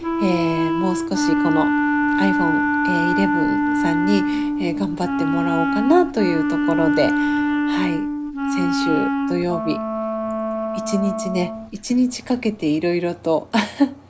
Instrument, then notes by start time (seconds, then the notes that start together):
clarinet
0.00 E4
1.10 D4
5.01 C#4
6.13 D4
8.33 C#4
9.46 A3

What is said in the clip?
えー、もう少しこの iPhone 11さんに 頑張ってもらおうかなというところで、はい、先週土曜日、一日ね、一日かけていろいろと